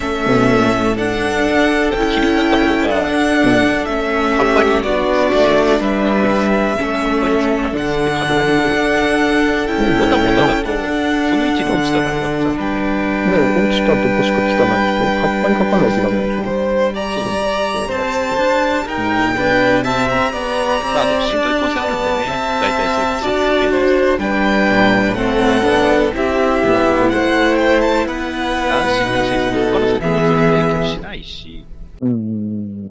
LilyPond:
<<
  \new Staff \with { instrumentName = "violin" } { \time 4/4 \tempo 4 = 62 e''4 fis''4 g''4 fis''4 | e''4 d''4 e''2 | fis''2 g''4 fis''4~ | fis''4 g''2.~ |
g''4. ais''4 a''4 g''8~ | g''8 a''16 ais''4~ ais''16 a''2~ | a''4 g''4 fis''4 e''4 | fis''8 g''16 a''16 fis''2 e''4 | }
  \new Staff \with { instrumentName = "violin" } { \time 4/4 a'1~ | a'8 g'8 fis'4 b'4 a'4~ | a'1~ | a'4 b'2.~ |
b'4 c''8 d''4 c''4 ais'8 | b'8 e''8 d''2 e''4 | d''8 c''8 b'4 a'4 g'4 | c''4 b'4. a'8 gis'4 | }
  \new Staff \with { instrumentName = "viola" } { \time 4/4 cis'4 d'4 e'4 d'4 | cis'4 d'2 cis'4 | d'2 e'4 d'4~ | d'1~ |
d'4. g'2~ g'8~ | g'1 | fis'4 d'4 c'8 d'8 e'4~ | e'2 dis'4 b4 | }
  \new Staff \with { instrumentName = "cello" } { \time 4/4 a4 d'4 cis'4 d'4 | a4 b8 a8 g4 a4 | d4 d'4 cis'4 d'4 | d4 g2.~ |
g2~ g8 c'8 d'8 dis'8 | d'8 c'8 b8 c'8 d'8 b8 c'4 | d'4 g4 a8 b8 c'8 b8 | a4 b4 b,4 e4 | }
>>